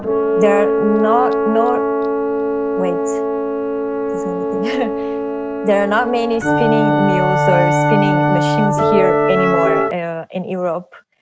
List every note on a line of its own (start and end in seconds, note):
0.00 6.42 A3
0.00 6.42 C#4
0.00 9.61 A4
0.00 6.40 E5
6.40 8.75 D3
6.40 9.33 D4
6.40 8.73 F#5
8.77 9.91 A3
8.77 9.91 E5
9.33 9.91 C#4
9.61 9.90 G4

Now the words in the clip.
They're not not wait. There's anything. there are not many spinning mills or spinning machines here anymore uh, in Europe.